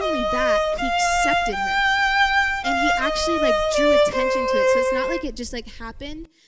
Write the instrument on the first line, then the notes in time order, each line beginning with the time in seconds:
violin
0.00 D#5
0.77 F5
1.51 G5
2.64 F5
3.01 D#5
3.74 D5
4.12 C5